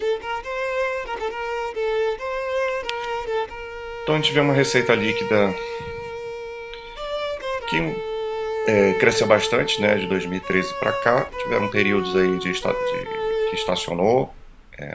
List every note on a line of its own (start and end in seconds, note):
0.00 0.20 A4
0.21 0.43 A#4
0.43 1.05 C5
1.05 1.16 A#4
1.19 1.30 A4
1.30 1.74 A#4
1.74 2.18 A4
2.18 2.83 C5
2.83 3.26 A#4
3.26 3.48 A4
3.49 6.96 A#4
6.96 7.39 D5
7.41 7.61 C5
7.61 7.82 A#4
7.86 10.42 A4
10.42 11.29 C#5
11.32 11.74 B4
11.74 12.61 F#4
12.61 13.04 B4
13.04 13.91 A4